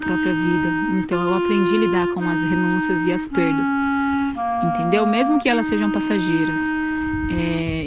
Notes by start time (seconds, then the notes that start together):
0.00 D#4
1.09 F4
2.18 D#4
3.30 C#4
4.34 A#3
5.46 D#4